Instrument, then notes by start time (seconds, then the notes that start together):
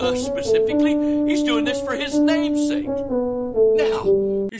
tuba
0.00 B3
0.22 C#4
0.45 A3
0.69 D4
1.64 C#4
2.11 D4
2.86 C#4
3.09 B3
3.54 A3
4.03 G3